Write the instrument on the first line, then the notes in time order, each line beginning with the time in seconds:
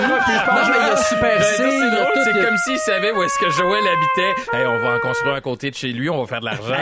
trumpet
0.00 G5
0.44 F5
0.89 D#5
1.78 F5
2.67 D#5
3.12 C#5
3.55 C5
4.47 A#4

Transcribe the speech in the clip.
Je pense qu'il y a Super C. C'est a comme s'il savait où est-ce que Joël habitait. Hey, on va en construire un côté de chez lui, on va faire de l'argent.